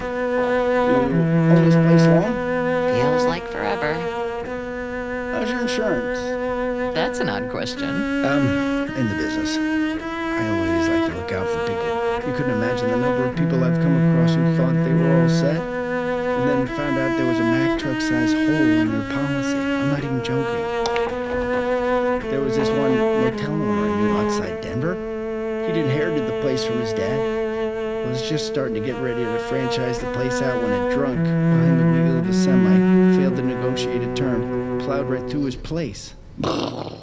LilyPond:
\new Staff \with { instrumentName = "cello" } { \time 4/4 \tempo 4 = 54 b4 e4 b4 ais4 | b2. cis'4 | dis'4 e'4 ais4 b4 | e2 b4 e'4 |
dis'4 cis'4 ais4 b4 | a4 gis4 a2~ | a2 ais4 b4 | e4 fis4 b,2 | }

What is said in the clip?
You own this place long? Feels like forever. How's your insurance? That's an odd question. Um, in the business. I always like to look out for people. You couldn't imagine the number of people I've come across who thought they were all set and then found out there was a Mack truck sized hole in their policy. I'm not even joking. There was this one motel owner I knew outside Denver. He'd inherited the place from his dad. Was just starting to get ready to franchise the place out when a drunk behind the wheel of a semi failed to negotiate a turn, plowed right through his place.